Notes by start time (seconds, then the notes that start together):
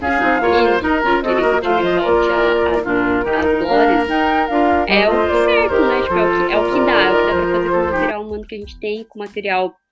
0.00 C#4 G#4 F5
0.19 C4 D#4
0.40 A#3 F4 C#5
0.64 C5
0.80 D#4 A#4 D#5
1.00 C#4 F4 A#5
1.22 C4 F#4 A4 D#5
1.41 A#3 A#4
1.61 A3 F4 C5 F5
1.82 F3 D#5
2.01 A#3 A#4 D5
2.83 A#2 D4 F4 A#4
3.24 D#3 D#4 G4
3.44 A#4
3.63 A#3 D4 F5
4.07 D#4 G5
4.47 D4 F4 F5
4.87 G3 G4 D#5
5.05 A3 F4 C5
5.28 A#3 D5
5.49 A#4
5.68 D#3 G4 C5
6.08 F3 F4 A4
6.51 A#2 A#4 D5
6.69 C3
6.91 D3
7.11 D#3
7.30 F3 C5
7.72 A4
7.91 D#4 G4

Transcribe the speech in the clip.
de São Paulino, de, de querer que o time volte às glórias, é o certo, né? Tipo, é o que, é o que dá, é o que dá para fazer com o material humano que a gente tem, com material